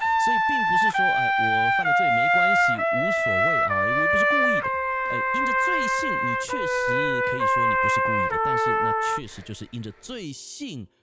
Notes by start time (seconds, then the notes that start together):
0.00 A5
0.93 G5
1.84 F5
2.77 E5
3.69 D5
4.62 C5
6.49 B4
7.39 C5
8.30 A4